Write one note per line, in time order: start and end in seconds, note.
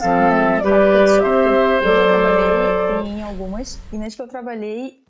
0.00 0.62 F3
0.00 0.62 C4
0.00 0.63 A4
0.00 0.30 F5
0.30 0.59 E5
0.59 1.23 G3
0.59 1.82 G4
0.59 1.23 B4
0.59 1.19 D5
1.19 1.83 C4
1.19 3.06 C5
1.19 1.80 E5
1.82 3.05 F#3
1.82 3.04 A4
1.82 3.06 D5